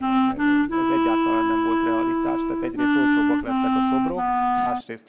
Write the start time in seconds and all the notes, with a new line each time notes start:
0.00 C4
0.36 D4
0.68 E4
2.75 D4
3.44 C4
4.14 B3